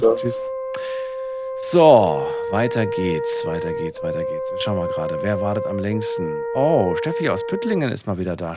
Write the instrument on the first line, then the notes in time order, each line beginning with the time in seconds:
horn
0.00 C5
1.96 A#4
3.94 C5
5.90 A#4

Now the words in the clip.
ciao. Tschüss. So, weiter geht's, weiter geht's, weiter geht's. Wir schauen mal gerade, wer wartet am längsten? Oh, Steffi aus Püttlingen ist mal wieder da.